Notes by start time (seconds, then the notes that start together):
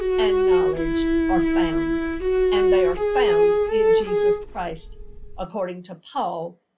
0.00 F#4
0.76 E4
2.21 F#4
2.96 G#4
3.68 A4
4.05 G#4